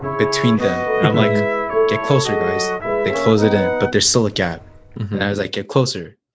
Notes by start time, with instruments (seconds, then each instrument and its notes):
0.00 tuba C#3, trombone E4, horn G#4, trumpet C#5
0.57 tuba B3, trombone F#4, horn B4, trumpet D#5
0.86 tuba A3
1.11 tuba G#3, trombone E4, trumpet E5
1.69 tuba A3, horn A4, trumpet C#5
2.24 tuba G#3, trombone F#4, trumpet D#5
2.53 tuba F#3
2.80 tuba G#3, trombone E4, horn B4, trumpet E5
3.08 tuba A#3, trombone C#4, horn C#5
3.36 tuba B3, trombone D#4, horn B4, trumpet F#5